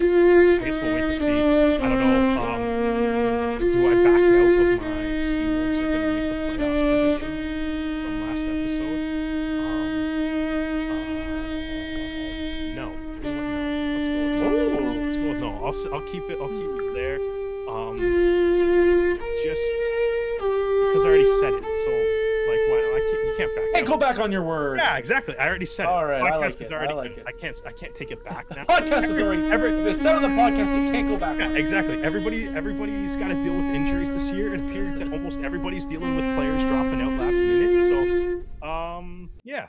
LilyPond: \new Staff \with { instrumentName = "viola" } { \time 4/4 \tempo 4 = 50 f'8 dis'8 d'8 c'8 ais4 f'4 | dis'4. d'8 dis'2~ | dis'2. d'4~ | d'4 g'2 f'4 |
ais'4 g'4 a'2 | ais'1 | dis'4 cis'4 dis'4 cis'4~ | cis'2 c'4 f'4 | }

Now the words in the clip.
Uh, I guess we'll wait to see. I don't know. Um, do I back out of my Seawolves are going to make the playoffs prediction from last episode? Um, uh, no. You know what? No. Let's go with no. Ooh. Let's go with no. I'll I'll keep it. I'll keep Hmm. it there. Um, just because I already said it. So like, why? I can't. You can't back. Hey, out. go back on your word. Yeah, exactly. I already said All it. right, I Podcast like is it, I already like it. I can't. I can't take it back The now. podcast is already Every, if it's said on the podcast, you can't go back yeah, on it. exactly. Everybody, everybody's got to deal with injuries this year. It appears that almost everybody's dealing with players dropping out last minute. So, um, yeah.